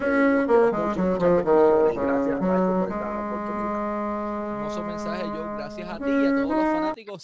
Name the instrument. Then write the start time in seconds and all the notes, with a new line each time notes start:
bassoon
0.00 C#4
0.47 A#3
0.71 G#3
0.96 F#3
1.18 F3
1.44 D#3
1.94 C#3
2.40 F#3
2.88 G#3
5.99 C#4
6.48 D#4